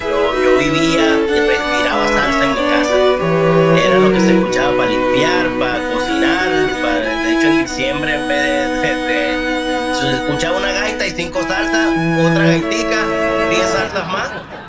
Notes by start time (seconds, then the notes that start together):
0.00 E4 G#4 B4 E5
0.32 D#4 F#4
0.64 C#4 E4
0.96 A4
1.27 D4 F#5
1.58 B3 D5
1.90 G#3 B4 E5
2.22 A#3 C#4 C#5
2.55 B3 D4 D5
2.89 F#4 B4
3.17 E3 G4 C#5
3.81 F#3 F#4 A#4
4.12 E4 B4
4.44 B2 D#4 F#4
5.73 B3 B4 F#5
6.06 C#4 E4
6.36 D#4 F#4
6.70 B3 D#4
7.03 E4 G#5
7.65 B3 D#4 F#5
11.34 E4 G#5
11.95 E3
12.60 A3 C#5 E5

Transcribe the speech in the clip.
Yo, yo vivía y respiraba salsa en mi casa. Era lo que se escuchaba para limpiar, para cocinar. para- de hecho, en diciembre, en vez de, de- de- se escuchaba una gaita y cinco salsas, otra gaitica, diez salsas más